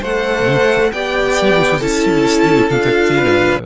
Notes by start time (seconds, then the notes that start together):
0.00 A3 A4 C5 F#5
0.92 B3 G4 D5 G5
1.79 C#4 E4 A4 A5
2.70 D4 F4 F5
3.16 B4